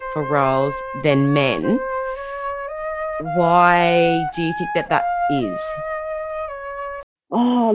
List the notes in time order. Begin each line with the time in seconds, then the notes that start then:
0.00 C5
1.07 C#5
1.62 C5
2.15 C#5
2.68 D#5
3.24 F5
3.77 F#5
4.32 G#5
4.88 F5
5.40 D#5
6.48 C#5